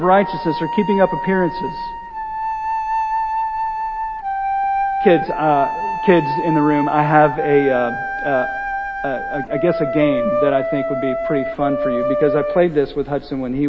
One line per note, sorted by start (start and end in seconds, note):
0.00 2.11 A#5
2.11 4.21 A5
4.21 5.25 G5
5.25 7.35 A5
7.35 9.46 G5
9.48 10.00 E5
10.00 10.50 D5
10.50 11.55 E5
11.57 12.63 D5